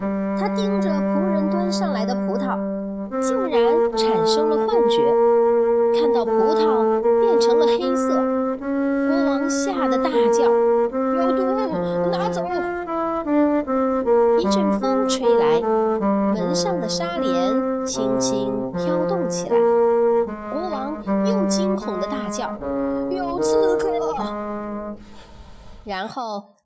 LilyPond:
\new Staff \with { instrumentName = "bassoon" } { \time 4/4 \tempo 4 = 77 g1 | c'8 ais8 a4 ais2 | a4 ais4 c'4 cis'4~ | cis'8 c'8 ais4 c'4 f4 |
f'8 e'8 d'8 c'8 ais8 g8 c'8 ais8 | a8 g8 f4 c'4 c4 | f4 ais4 gis4 g4 | gis4 cis4 dis4 gis4 | }